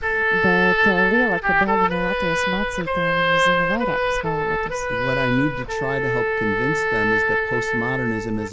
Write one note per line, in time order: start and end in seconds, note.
0.02 1.42 A4
1.42 1.66 G4
1.66 1.89 A4
1.89 2.84 B4
2.86 3.79 C5
3.79 4.24 B4
4.24 4.70 A4
4.70 5.64 B4
5.68 8.51 A4